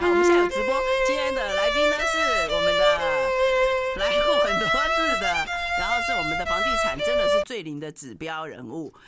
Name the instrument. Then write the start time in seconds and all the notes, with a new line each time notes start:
violin
0.00 F4
0.50 C5
1.49 D5
1.98 E5
2.49 D5
2.98 C5
3.99 D5
4.47 E5
5.21 F5
5.33 G5
5.46 F5
6.45 E5
6.98 D5